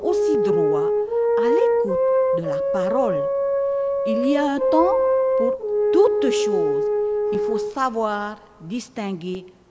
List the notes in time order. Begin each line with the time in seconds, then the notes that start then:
0.00 G#4
1.07 A#4
1.87 C5
2.43 C#5
4.57 C5
5.60 G#4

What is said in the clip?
aussi droit à l'écoute de la parole. Il y a un temps pour toutes choses. Il faut savoir distinguer